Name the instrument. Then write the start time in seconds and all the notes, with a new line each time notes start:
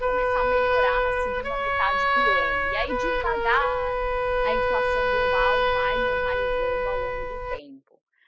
oboe
0.00 B4
1.43 C#5
2.88 B4
3.24 A#4
3.59 B4